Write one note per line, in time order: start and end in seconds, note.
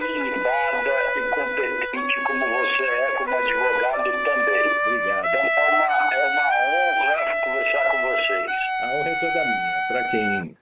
0.00 1.95 B4
1.95 3.25 C#5
3.26 3.91 B4
3.92 5.22 D5
5.22 5.88 E5
5.89 6.51 F#5
6.51 7.16 G5
7.17 8.47 E5
8.47 10.43 F#5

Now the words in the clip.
ilibada e competente como você é como advogado também. Obrigado. Então é uma, é uma honra conversar com vocês. A honra é toda minha. Para quem